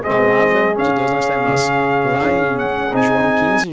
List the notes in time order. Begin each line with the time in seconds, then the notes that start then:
0.00 C4 G#4 D#5
0.06 G#3
0.74 C#4 F5
1.47 C#3
2.22 C#4
2.58 F#5
2.92 C4 D#4 G#5